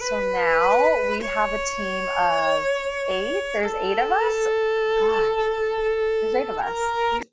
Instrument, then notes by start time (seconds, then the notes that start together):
violin
0.00 B4
1.22 C#5
3.63 A4
6.61 A#4